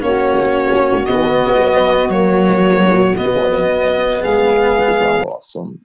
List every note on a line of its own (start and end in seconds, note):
0.00 1.06 A#3
0.00 1.05 C#4
0.00 4.20 F#4
0.00 1.05 C#5
1.05 2.12 B3
1.05 2.08 B3
1.05 2.10 D#5
2.08 3.14 F#3
2.08 3.17 A#3
2.08 3.15 C#5
3.16 5.24 B3
3.16 4.23 B3
3.16 4.22 D#5
4.20 5.24 G#3
4.20 5.24 G#4
4.20 5.24 F5